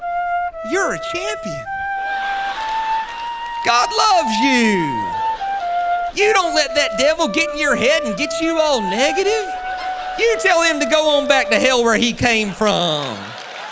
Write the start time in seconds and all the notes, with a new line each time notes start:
0.00 F5
0.52 E5
1.65 G5
2.55 A5
3.05 A#5
4.09 A5
4.61 A#5
5.11 A5
5.38 G5
5.59 F5
6.18 G5
6.38 F5
6.65 E5
7.20 D5
8.17 E5
8.72 A5
8.96 G5
9.21 F#5
10.25 E5
11.02 D5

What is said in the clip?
You're a champion. God loves you. You don't let that devil get in your head and get you all negative. You tell him to go on back to hell where he came from.